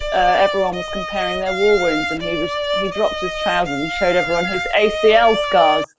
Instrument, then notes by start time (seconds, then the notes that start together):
violin
0.00 D5
0.73 D#5
1.45 F5
2.20 D5
2.91 D#5
3.66 F5
4.76 D#5
5.13 D5